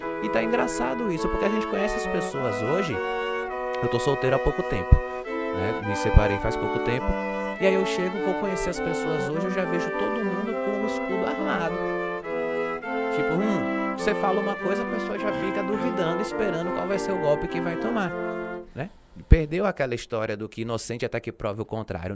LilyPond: <<
  \new Staff \with { instrumentName = "trumpet" } { \time 4/4 \tempo 4 = 103 b'2 cis''4 dis''4 | e''4 fis''4 dis''2~ | dis''4 e''8 fis''8 g''4 fis''4 | e''2 fis''8 e''8 fis''4 |
d''2 e''2 | d''4 e''4 f''4 e''4 | d''2 c''4 a'4 | ais'8 a'8 g'2 f'4 | }
  \new Staff \with { instrumentName = "violin" } { \time 4/4 gis'2 a'2 | b'4 cis''4 b'2~ | b'4 a'4 b'4 fis'4 | b'4 a'4. g'8 a'4 |
g'2. a'4~ | a'4 gis'4 a'4 e'4 | a'4 g'8 f'8 e'4 f'4~ | f'2 e'4 f'4 | }
  \new Staff \with { instrumentName = "saxophone" } { \time 4/4 e'2. fis'4 | b4 fis'2.~ | fis'4 e'4 d'2~ | d'4 cis'4 d'4 c'4 |
b8 c'8 d'8 b8 c'2 | f'4 b4 c'2~ | c'4 b4 c'2 | ais8 c'8 d'4 c'8 ais8 a4 | }
  \new Staff \with { instrumentName = "bassoon" } { \time 4/4 e2 a4 gis8 fis8 | gis4 ais4 b2~ | b4 c'4 b4 a4 | g4 a4 d4. e16 fis16 |
g8 a8 b8 g8 c'8 b8 a8 g8 | f4 e4 a4 g4 | f4 g4 c4 f8 e8 | d8 c8 ais,4 c4 f4 | }
>>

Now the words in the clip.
E tá engraçado isso, porque a gente conhece as pessoas hoje. Eu tô solteiro há pouco tempo, né? Me separei faz pouco tempo. E aí eu chego, vou conhecer as pessoas hoje, eu já vejo todo mundo com um escudo armado. Tipo, hum, você fala uma coisa, a pessoa já fica duvidando, esperando qual vai ser o golpe que vai tomar, né? Perdeu aquela história do que inocente até que prove o contrário.